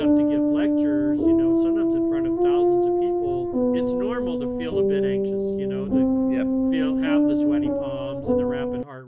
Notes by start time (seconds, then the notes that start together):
0.00 D4
1.21 E4
2.36 F4
3.52 B3
4.71 G3
5.90 C4
7.04 D4
7.64 C#4
8.26 B3